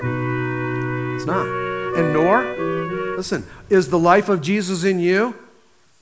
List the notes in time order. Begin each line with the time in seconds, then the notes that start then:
0.00 B2 D#4 F#4 B4
1.26 F#3 F#4 A#4 C#5
1.91 B3 B4 D5
2.56 E3 G4 C#5
2.86 F#3 F#4 A#4